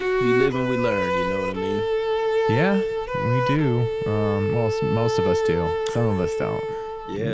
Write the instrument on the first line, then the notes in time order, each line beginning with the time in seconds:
violin
0.00 F#4
0.51 B4
1.54 A4
3.07 B4
3.58 A4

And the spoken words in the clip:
we live and we learn. You know what I mean. Yeah, we do. Um, well, most of us do. Some of us don't. Yeah.